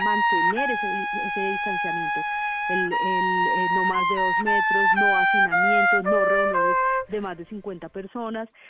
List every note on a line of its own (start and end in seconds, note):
0.00 0.52 A#5
0.55 2.90 G#5
2.91 3.93 A#5
3.93 4.16 C6
4.16 4.42 A#5
4.45 4.95 A5
4.95 5.48 G5
5.50 6.02 F5
6.04 6.54 D5
6.54 7.06 C5